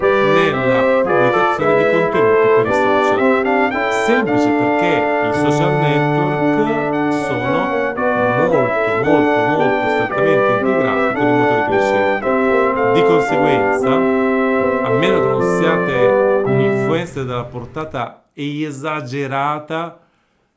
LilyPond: <<
  \new Staff \with { instrumentName = "trumpet" } { \time 4/4 \tempo 4 = 113 d''4 e''4 d''4 e''4 | c''4 d''4 e''8 f''8 g''4 | f''2 fis''2~ | fis''8 e''8 fis''2 d''4 |
e''4 fis''4 g''4 d''4 | e''4 fis''4 g''4 e''4 | f''2 e''2~ | e''4 d''2 e''4 | }
  \new Staff \with { instrumentName = "horn" } { \time 4/4 b'4 c''4 b'8 a'8 b'4 | a'4 g'2 a'4~ | a'1~ | a'2 cis''4 b'4~ |
b'8 a'4. g'8 a'8 b'4 | c''8 b'8 a'4 b'4 g'4 | a'4 g'2. | a'2 g'2 | }
  \new Staff \with { instrumentName = "trombone" } { \time 4/4 g'2 gis'8 a'8 e'4~ | e'4 d'4 c'8 d'8 e'4 | d'1~ | d'2 cis'4 fis'4 |
e'4 d'2 g'4~ | g'4 d'2 c'4~ | c'4 d'4 c'2~ | c'2 b4 g4 | }
  \new Staff \with { instrumentName = "tuba" } { \time 4/4 g4 c'4 f'4 gis4 | a4 b4 c'4 cis'4 | d'2 d2 | d'4. cis'8 b8 ais8 b4 |
cis'4 d'4 b4 g4 | c'4 d'4 g4 c'8 ais8 | a4 b4 c'4. b8 | a8 g8 f4 g4 c4 | }
>>